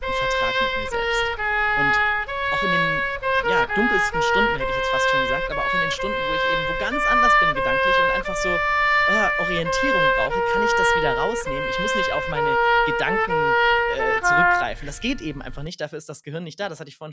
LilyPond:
\new Staff \with { instrumentName = "oboe" } { \time 4/4 \tempo 4 = 131 c''2 ais'4 gis'4~ | gis'4 cis''2 c''8 ais'8 | gis'4 ais'4 c''2 | cis''4 c''2 d''4~ |
d''8 c''4. d''2~ | d''4 c''4. ais'4.~ | ais'4 c''2 ais'4~ | ais'8 a'8 ais'4. a'8 f'4 | }